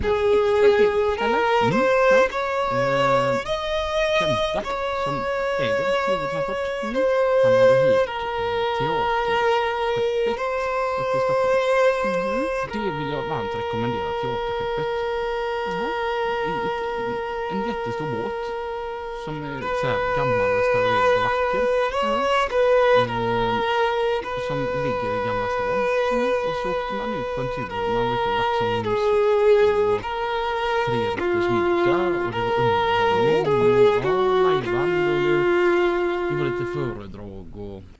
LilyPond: \new Staff \with { instrumentName = "violin" } { \time 4/4 \tempo 4 = 52 gis'4 ais'8 c''8 cis''4 dis''4 | cis''2 c''4 ais'4~ | ais'4 c''2 ais'4~ | ais'1~ |
ais'4 b'2 cis''8 b'8 | ais'4 b'2. | ais'4 gis'4 ais'4 f'4 | ais'4 gis'8 fis'8 f'2 | }